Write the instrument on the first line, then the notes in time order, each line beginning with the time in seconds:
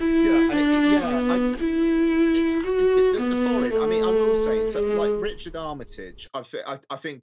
viola
0.00 E4
0.51 D4
1.02 B3
1.60 E4
2.64 F#4
3.17 B3
3.70 A3
4.72 G#3